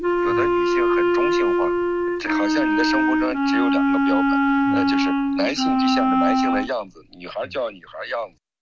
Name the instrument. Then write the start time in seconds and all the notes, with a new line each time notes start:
clarinet
0.00 F4
2.23 D#4
3.30 C#4
5.55 C4